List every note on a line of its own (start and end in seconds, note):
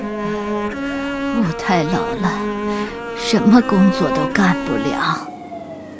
0.00 0.71 G#3
0.72 1.44 C#4
1.45 2.16 A#3
2.16 2.87 G#3
2.87 3.59 A#3
3.60 4.31 C4
4.31 5.02 C#4